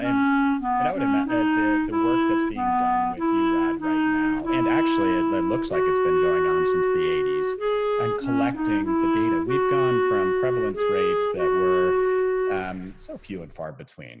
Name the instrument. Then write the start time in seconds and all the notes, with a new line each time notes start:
clarinet
0.00 C#4
0.60 B3
0.94 C#4
1.25 D#4
1.88 E4
2.52 B3
3.17 E4
3.78 D#4
4.43 E4
5.69 F#4
7.57 G#4
8.20 C#4
8.53 D#4
8.83 E4
9.46 F#4
10.73 G#4
11.35 F#4